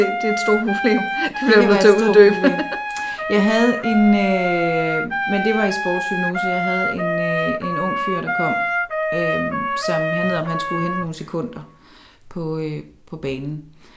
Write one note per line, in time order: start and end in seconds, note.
0.00 0.63 F5
0.66 1.29 G5
1.33 3.17 G#5
3.17 3.80 D#5
3.82 5.08 F5
5.09 5.69 G5
5.69 6.32 G#5
6.34 6.97 F5
6.97 7.60 D#5
7.61 8.24 C#5
8.26 8.89 F5
8.90 9.51 D#5
9.51 9.81 C#5
9.81 10.44 D#5
10.45 11.08 C#5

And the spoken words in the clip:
Det er et stort problem. Det bliver du nødt til at uddybe. Jeg havde en, øh, men det var i sportshypnose, jeg havde en, øh, en ung fyr, der kom, øh, som handlede om, at han skulle hente nogle sekunder på, øh, på banen.